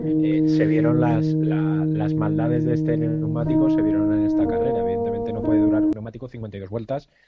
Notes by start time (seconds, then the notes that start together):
0.00 D#3
3.45 D#4
4.44 A#3
5.43 D#4